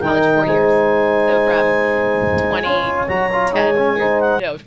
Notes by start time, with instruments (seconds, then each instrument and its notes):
0.00 tuba D#3, trombone D#4, horn A#4, clarinet G5
0.46 tuba G#3, horn C5, clarinet G#5
2.63 tuba C#4, trombone F4, horn C#5
3.08 tuba F#3, trombone F#4, clarinet A#5
3.32 trombone F4
3.52 tuba G#3, trombone D#4, clarinet G#5
3.77 trombone C#4
3.98 trombone D#4, horn C5
4.20 clarinet F#5